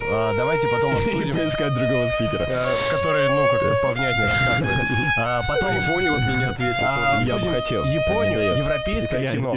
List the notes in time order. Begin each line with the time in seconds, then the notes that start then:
0.00 A#4
1.34 D#5
2.63 C#5
3.95 F5
4.63 G#5
5.25 F#5
6.59 F5
7.27 D#5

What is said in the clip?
А, давайте потом обсудим... поискать другого спикера. э, Который, ну, как-то повнятнее рассказывает. А, Про Потом Японию вот мне не ответил а, тоже. Я бы хотел. Они Японию, европейское Италия, кино.